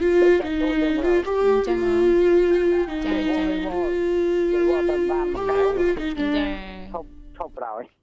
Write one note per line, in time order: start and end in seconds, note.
0.00 0.41 F4
0.43 1.02 D#4
1.02 1.23 F4
1.25 1.65 G4
1.65 2.87 F4
2.87 3.69 D#4
3.72 5.35 F4
5.35 5.76 G4
5.76 5.97 F4
5.97 6.15 D#4
6.15 6.56 D4